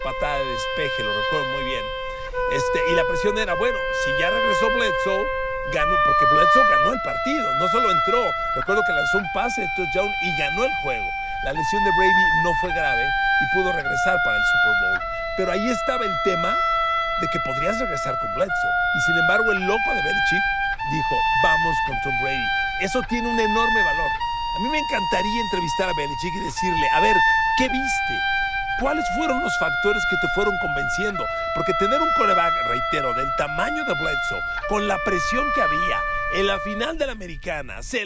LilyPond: \new Staff \with { instrumentName = "oboe" } { \time 4/4 \tempo 4 = 52 c''2 b'4 c''4~ | c''4 d''4 e''4. f''8 | g''2 a''4 g''4 | f''4 e''2. |
f''4 g''4 a''4 g''4 | a''4 ais''2 a''4 | g''4 f''2 e''4~ | e''4 f''4 d''2 | }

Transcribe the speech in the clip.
patada de despeje, lo recuerdo muy bien. Este, y la presión era, bueno, si ya regresó Bledsoe, ganó, porque Bledsoe ganó el partido, no solo entró, recuerdo que lanzó un pase de touchdown y ganó el juego. La lesión de Brady no fue grave y pudo regresar para el Super Bowl. Pero ahí estaba el tema de que podrías regresar con Bledsoe. Y sin embargo, el loco de Belichick dijo, vamos con Tom Brady. Eso tiene un enorme valor. A mí me encantaría entrevistar a Belichick y decirle, a ver, ¿qué viste? ¿Cuáles fueron los factores que te fueron convenciendo? Porque tener un coreback, reitero, del tamaño de Bledsoe, con la presión que había en la final de la americana, se